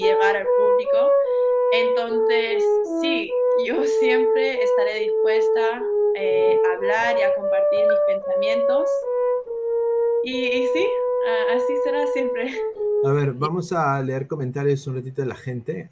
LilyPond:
\new Staff \with { instrumentName = "horn" } { \time 4/4 \tempo 4 = 146 a'4 b'4 cis''4 b'4~ | b'4 a'4 gis'4 e'4 | b'4 a'2 b'4 | a'2 gis'4 a'4~ |
a'8 b'8 cis''4 d''2 | cis''2 b'4 ais'4~ | ais'4 b'2.~ | b'2~ b'8 a'8 gis'4 | }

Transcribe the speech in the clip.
llegar al público. Entonces, sí, yo siempre estaré dispuesta eh, a hablar y a compartir mis pensamientos. Y, y sí, así será siempre. A ver, vamos a leer comentarios un ratito de la gente.